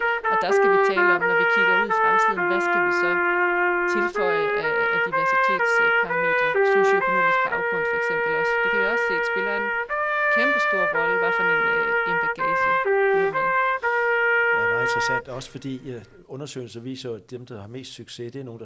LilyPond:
\new Staff \with { instrumentName = "trumpet" } { \time 4/4 \tempo 4 = 126 ais'8 a'8 g'4 f'8 ais'4. | a'4 f'2.~ | f'8. gis'4 ais'4 c''4 ais'16~ | ais'8. b'4 g'4 c''4 ais'16~ |
ais'1~ | ais'8. d''2~ d''16 ais'4~ | ais'2 c''4 g'4 | c''4 ais'2. | }